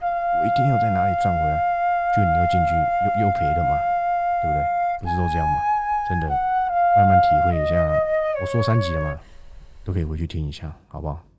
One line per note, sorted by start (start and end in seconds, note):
0.00 5.00 F5
5.04 6.27 G#5
6.27 6.69 F#5
6.69 7.51 F5
7.51 8.34 D#5
8.34 9.18 C#5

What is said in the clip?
我一定要在哪里赚回来？就你又进去又又赔了嘛？对不对？不是都这样吗？真的，慢慢体会一下。我说三级了嘛，都可以回去听一下，好不好？